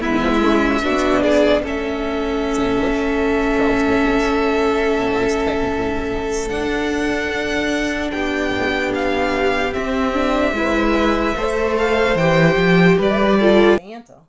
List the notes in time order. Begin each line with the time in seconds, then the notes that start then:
0.00 G#3 B3 E4 E5
0.42 C#4
0.82 B3 D4 F#4
1.21 G#4 D5
1.62 A3 C#4 A4 E5
6.48 D4 F#5
8.11 B3 G4 G5
8.94 F5
9.72 C4 E5
10.13 D4
10.52 G#3 E4 B4
11.36 A3 A4 C5
11.77 F5
12.15 E3 G4 G5
12.56 F3
12.98 G3 B4 D5
13.39 F4 A4